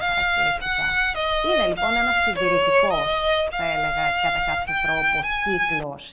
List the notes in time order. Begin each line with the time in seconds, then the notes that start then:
0.00 F5
0.61 F#5
1.14 D#5
1.76 F5
2.35 C#5
2.90 D#5
3.51 F5
4.66 G5
5.22 G#5